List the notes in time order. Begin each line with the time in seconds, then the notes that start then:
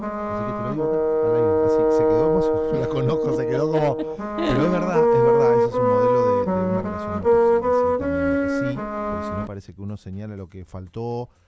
0.00 G#3
0.75 D#3
4.17 G#3
4.92 A#3
5.71 B3
6.45 F#3
6.82 G#3
7.23 A#3
7.60 B3
7.98 C#4
8.75 G#3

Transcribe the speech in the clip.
Así que te lo digo acá, al aire, así, se quedó emocionado, yo la conozco, se quedó como... Pero es verdad, es verdad, ese es un modelo de, de una relación no tóxica, decir también lo que sí, porque si no parece que uno señala lo que faltó,